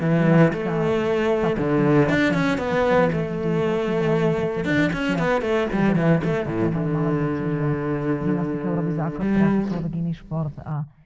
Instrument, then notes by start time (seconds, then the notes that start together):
cello
0.00 E3
0.53 A3
1.58 D3
2.09 D4
2.33 C#4
2.58 B3
3.12 A3
4.65 D4
4.93 C#4
5.18 B3
5.41 A3
5.72 G3
5.95 E3
6.24 A3
6.46 A2
6.74 D3
9.20 G3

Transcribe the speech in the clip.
Gymnastika patrí k tým športom, o ktoré je vždy veľký záujem, pretože rodičia si uvedomujú, pokiaľ majú malé deti, že gymnastika urobí základ pre akýkoľvek iný šport a